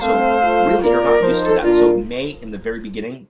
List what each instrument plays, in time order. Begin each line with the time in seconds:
0.00 bassoon A3, horn C4, viola C5, flute F5
0.41 horn F4
0.81 bassoon A#3, viola A#4, flute D5
1.19 bassoon F3, flute C5
1.26 horn D#4
1.44 viola A4
1.60 bassoon A#2, horn D4, viola F4, flute A#4